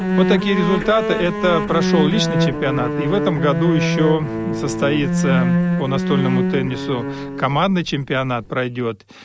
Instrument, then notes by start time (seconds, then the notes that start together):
cello
0.00 F#3
0.39 G#3
0.83 A3
1.26 G#3
1.69 F#3
2.11 E3
2.52 D3
3.37 E3
4.20 A2
5.01 F3
5.84 F#3
6.66 C#3